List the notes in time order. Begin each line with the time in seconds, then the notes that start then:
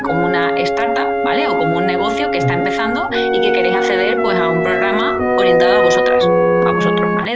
0.00 C#4 G#4 F5
3.09 A#3 F#4 F#5
4.17 E5
5.19 B3 D#5
6.20 F3 G#4 C#5
6.74 G#3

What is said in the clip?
como una startup, ¿vale? O como un negocio que está empezando y que queréis acceder pues a un programa orientado a vosotras, a vosotros, ¿vale?